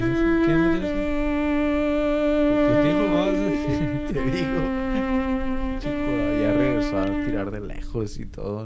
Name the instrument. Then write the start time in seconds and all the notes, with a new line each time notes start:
viola
0.00 E4
0.80 D4
4.14 C4
5.83 D4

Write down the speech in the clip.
¿Quién metió ese? Oh, güey. sí. te digo. Chico, ya regresó a tirar de lejos y todo.